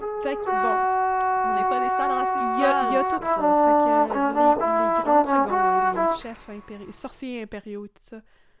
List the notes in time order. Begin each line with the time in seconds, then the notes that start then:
0.00 G#4
0.46 F#4
3.21 E4
3.39 D4
4.13 C#4
4.34 D4
4.59 E4
5.05 D4
5.25 C#4
5.49 F#4
5.95 E4